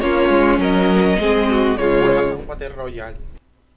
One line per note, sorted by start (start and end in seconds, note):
0.00 0.29 A#3
0.00 1.20 C#4
0.00 0.59 F4
0.00 0.59 C#5
0.29 0.58 G#3
0.58 1.17 F#3
0.58 1.18 A#4
0.58 1.77 D#5
1.18 1.77 G#3
1.18 1.78 C4
1.18 1.49 G#4
1.50 1.79 F#4
1.77 2.37 C#3
1.77 2.37 G#3
1.77 2.38 F4
1.77 2.35 C#5